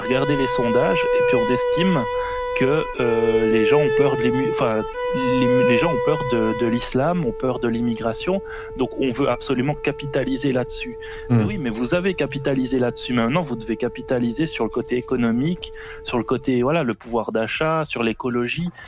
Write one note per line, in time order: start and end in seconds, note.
0.00 2.95 B4
2.97 4.93 A4
4.93 6.90 B4
6.90 16.48 A4